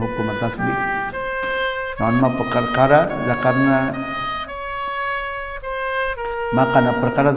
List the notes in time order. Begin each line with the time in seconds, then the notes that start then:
0.00 B4
0.57 G4
1.12 C5
1.96 C#5
2.23 D#5
3.08 C#5
3.92 D#5
4.47 C#5
5.62 C5
6.16 A#4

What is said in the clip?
hukum tasbih. Naon ma perkara zakarna maka na perkara